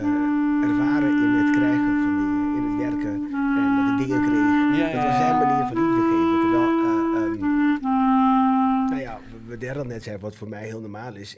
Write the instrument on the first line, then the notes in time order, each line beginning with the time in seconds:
clarinet
0.00 D4
3.29 C#4
4.06 D4
4.92 B3
5.71 E4
7.37 D4
7.80 C4